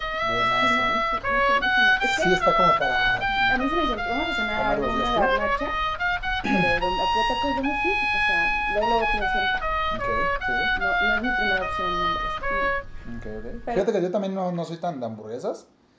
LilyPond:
\new Staff \with { instrumentName = "oboe" } { \time 4/4 \tempo 4 = 150 e''2. cis''4 | fis''4 g''8 fis''8 e''4 fis''4 | g''4 dis''4 f''2 | dis''4 c''8 cis''8 dis''4 f''8 fis''8 |
gis''4 ais''2 gis''4~ | gis''2 ais''8 gis''8 fis''4 | dis''4 cis''4 fis''4 f''4 | fis''4 dis''2 cis''4 | }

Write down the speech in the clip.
Buenazo. Es que no, ¿eh? no, soy, no soy muy fanática. Es sí está como para... a mí se me dicen que vamos a cenar ¿Comer dos alguna días tú? garnacha. De dónde, ¿A qué tacos vamos a ir? O sea, luego, luego pienso en taco. Ok, sí. No, no es mi primera opción una hamburguesa. No. Ok, ok. Pero- Fíjate que yo también no, no soy tan de hamburguesas,